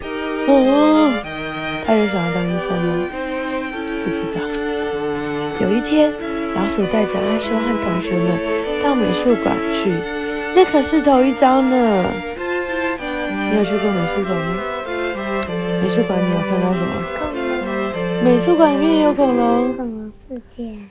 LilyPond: <<
  \new Staff \with { instrumentName = "violin" } { \time 4/4 \tempo 4 = 97 dis''4. f''8 g''4 f''4 | g''2. fis''4~ | fis''2 e''4 d''4 | e''4 cis''4 d''4 e''4 |
fis''2 f''2 | a''4 g''4 f''4 e''4 | f''8 e''8 d''2 e''4 | f''8 e''8 d''2 c''4 | }
  \new Staff \with { instrumentName = "violin" } { \time 4/4 ais'4 c''8 d''8 dis''4 d''4~ | d''4 c''4 a'2~ | a'2. b'4~ | b'4 a'4. gis'8 a'4~ |
a'2 ais'2 | c''4 d''2 c''4~ | c''2 b'4 c''4~ | c''2~ c''8 b'8 g'4 | }
  \new Staff \with { instrumentName = "viola" } { \time 4/4 g'4 gis'4 ais'2 | g'8 f'8 dis'4 e'4 d'4~ | d'2 e'4 fis'4 | e'2 d'4 e'4 |
d'1 | f'8 e'8 d'4 g'2 | f'8 g'8 a'4 g'2 | f'8 g'8 a'4 g'8. f'16 e'4 | }
  \new Staff \with { instrumentName = "cello" } { \time 4/4 dis'4 gis4 dis4 ais4 | b4 c'4 cis'4 d'4 | d4 d'4 cis'4 b8 a8 | gis4 a4 b4 cis'4 |
d'2 ais2 | f'4 b8 g8 a8 b8 c'8 b8 | a8 g8 f4 g4 c'8 b8 | a8 g8 f4 g4 c4 | }
>>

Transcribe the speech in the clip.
哦，他有想要当医生吗？不知道。有一天，老鼠带着阿修和同学们到美术馆去，那可是头一遭呢。你有去过美术馆吗？美术馆你有看到什么？恐龙。美术馆里面也有恐龙。恐龙世界。